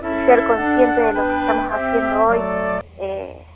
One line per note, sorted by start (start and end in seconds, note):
0.00 0.56 C#4
0.00 0.57 E4
0.00 1.14 A4
0.00 0.55 E5
0.55 1.13 D4
0.55 1.71 D4
0.55 1.12 F#5
1.13 1.70 B3
1.13 1.68 B4
1.13 1.69 G5
1.68 2.27 C4
1.68 2.26 C4
1.68 2.25 G4
1.68 2.26 E5
2.26 2.81 F#3
2.26 2.81 A3
2.26 2.81 A4
2.26 2.81 D5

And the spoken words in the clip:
ser consciente de lo que estamos haciendo hoy eh,